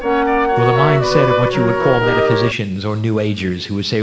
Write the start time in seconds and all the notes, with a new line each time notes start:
0.00 A#3 C#4 C#5 F#5
0.26 D5
0.48 F#4 C#5
0.75 E5
0.99 B3 B4 D5
1.50 F#3 A#4 C#5
1.77 E3
1.99 D#3 G4 D#5
2.28 C#5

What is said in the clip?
with a mindset of what you would call metaphysicians or New Agers who would say,